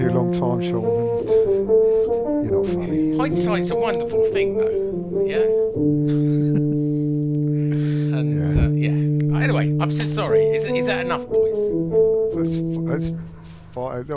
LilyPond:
\new Staff \with { instrumentName = "tuba" } { \time 4/4 \tempo 4 = 146 f2 ais4 a8 g8 | a4 ais8 d'8 g8 f8 dis4 | f4 ais4 a8 g8 a8 g8 | f8 g8 a4 d2~ |
d1~ | d1~ | d4 a4 b4. a8 | gis8 e8 a4 e2 | }